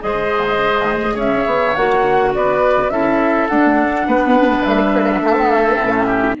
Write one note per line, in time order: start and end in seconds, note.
0.00 1.16 G#3
0.00 1.73 G#4
0.00 1.14 C5
0.00 1.17 D#5
1.14 1.45 C#4
1.14 2.30 C#5
1.14 1.75 E5
1.46 1.74 B3
1.75 2.34 A#3
1.75 2.91 F#4
1.75 2.33 F#5
2.34 2.89 B3
2.34 2.92 B4
2.34 2.89 D5
2.89 3.47 C#4
2.89 3.49 E4
2.89 4.07 A4
2.89 3.47 E5
3.47 4.06 D4
3.47 5.81 D4
3.47 4.63 F#5
4.06 4.64 B3
4.06 5.22 B4
4.63 5.20 G3
4.63 6.35 E5
5.20 5.77 A3
5.20 6.06 A4
5.79 6.35 A2
5.79 6.35 C#4
6.06 6.35 G4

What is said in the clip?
having your father, and if I would have done it, and if I would have been brave enough to have, you know, etc., etc., etc. Inner critic, hello, yeah,